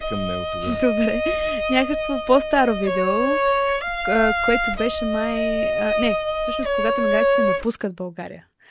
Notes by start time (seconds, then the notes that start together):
0.00 D#5
2.86 C#5
3.81 F5
4.77 D#5
6.65 C#5